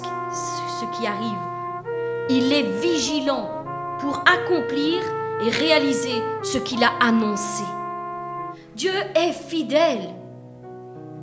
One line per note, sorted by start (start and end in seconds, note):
0.00 1.84 F4
1.84 3.06 A#4
3.06 3.65 D#4
3.65 4.26 F4
4.31 4.90 A#4
4.90 5.51 A4
5.54 6.10 A#4
6.10 6.40 A4
6.40 6.70 G4
6.75 8.58 F4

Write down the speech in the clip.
qui, ce qui arrive. Il est vigilant accomplir et réaliser ce qu'il a annoncé. Dieu est fidèle.